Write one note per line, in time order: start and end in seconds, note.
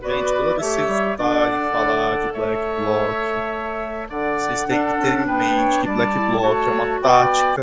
0.00 0.60 B3
0.00 0.58 F#4
0.00 0.59 B4
0.00 0.58 D5
0.58 0.87 A3
0.58 1.17 G4
0.58 1.18 C#5
0.58 1.16 E5
0.87 1.16 G3
1.17 1.72 D4
1.17 4.66 A4
1.17 2.33 D5
1.17 2.33 F#5
1.72 2.30 D3
2.33 4.09 A3
2.33 4.08 C#5
2.33 4.08 E5
4.09 4.67 D3
4.09 4.67 D5
4.09 5.25 F#5
4.66 6.12 D4
4.66 4.98 D4
4.66 5.26 A4
4.98 5.27 C#4
5.26 5.86 B3
5.26 5.55 B4
5.26 5.83 G5
5.56 5.84 C#5
5.83 6.41 G3
5.83 6.41 D5
5.83 7.00 A5
6.13 6.41 E4
6.41 6.99 A3
6.41 7.56 F#4
6.41 6.99 C#5
7.00 7.56 B3
7.00 7.56 D5
7.00 7.56 G5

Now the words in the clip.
Gente, toda vez que vocês escutarem falar de Black Bloc, vocês têm que ter em mente que Black Bloc é uma tática